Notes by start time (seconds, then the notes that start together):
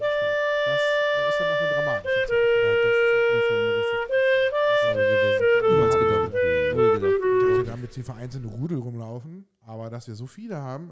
0.00 D5
2.04 C5
2.28 A#4
4.08 C5
4.51 D5
4.94 C5
5.39 A#4
5.61 A4
6.32 B4
6.75 A4
7.00 G4
7.18 F#4